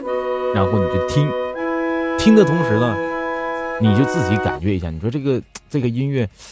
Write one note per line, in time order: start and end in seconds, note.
0.00 1.54 B3
0.00 1.54 F#4
0.00 4.56 B4
0.00 1.54 D#5
1.54 3.82 E4
1.54 2.32 E4
1.54 3.82 G#5
2.32 3.08 E3
3.08 3.82 E4
3.82 4.58 D#4
3.82 4.58 F#4
3.82 4.58 F#5